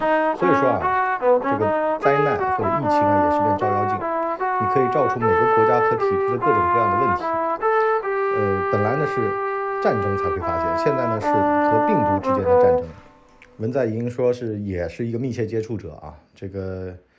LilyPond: \new Staff \with { instrumentName = "trombone" } { \time 4/4 \tempo 4 = 150 dis'4 cis'4 fis'4 b8 cis'8 | dis'4 gis'4 fis'8 e'8 d'4~ | d'4 fis'4 e'4 fis'4~ | fis'4 a'2 g'4 |
f'2 e'4 a'4 | g'1~ | g'2 e'2 | d'2~ d'8 c'8 b4 | }